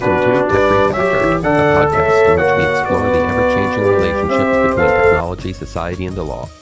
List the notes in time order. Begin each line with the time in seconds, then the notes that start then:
0.00 B3 D4 F#4 B4
0.48 G3 B4 D5
0.91 F#3 G4 C#5 E5
1.20 E3
1.42 D3 A4 D5 F#5
1.91 A3 C#5 E5
2.37 A#3 F#4 F#5
2.85 B3 B4 D5
3.79 G3
3.86 G4
4.27 C4 C5 E5
4.76 B3 A4 F5
5.00 A3